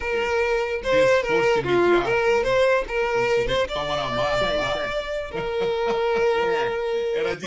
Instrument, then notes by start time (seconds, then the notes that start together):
violin
0.00 A#4
0.83 C5
1.22 A#4
1.63 F4
2.04 A#4
2.43 C5
2.88 A#4
3.47 C5
3.68 D5
5.31 A#4